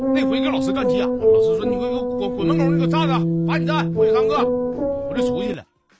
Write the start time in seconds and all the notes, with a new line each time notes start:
0.00 C4
0.80 B3
1.20 A3
1.63 B3
2.38 E3
3.95 A3
4.35 B3
4.77 C#4
5.15 B3